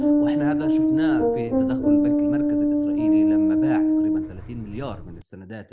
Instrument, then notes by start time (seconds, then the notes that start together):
tuba
0.00 D4
0.58 D#4
1.19 A#3
1.51 C4
1.82 D4
2.97 D#4